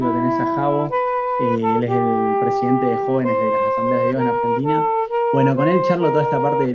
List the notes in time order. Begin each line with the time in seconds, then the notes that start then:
0.00 E4
0.89 B4
1.60 A4
1.85 G4
3.22 C5
4.15 A#4
4.62 A4
5.07 A#4
5.55 C5
5.98 A#4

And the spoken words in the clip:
lo tenés a Javo, eh, él es el presidente de jóvenes de las asambleas de Dios en Argentina. Bueno, con él charlo toda esta parte de